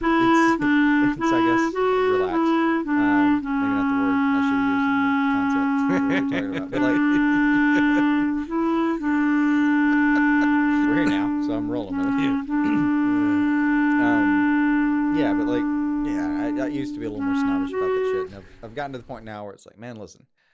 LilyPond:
\new Staff \with { instrumentName = "clarinet" } { \time 4/4 \tempo 4 = 105 e'4 d'4 e'4 fis'4 | e'4 d'4 cis'2~ | cis'2.~ cis'8. d'16~ | d'2~ d'8. e'4 d'16~ |
d'1~ | d'8. cis'4 d'2~ d'16~ | d'1~ | d'2 cis'4 fis'4 | }